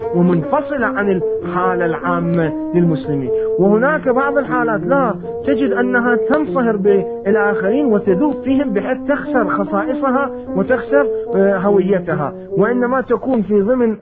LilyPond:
\new Staff \with { instrumentName = "tuba" } { \time 4/4 \tempo 4 = 149 ais8 c'8 cis'4 c'8 ais8 a8 f8 | ais4 c'8 cis'8 dis'4 c'8 ais8 | a4 f4 ais4 dis4 | f4 ais8 a8 g4 a4 |
f4 ais4 a4 ais4 | b4 c'2 d'4 | dis'8 d'8 b4 c'8 ais8 a4 | ais4 f4 fis4 g4 | }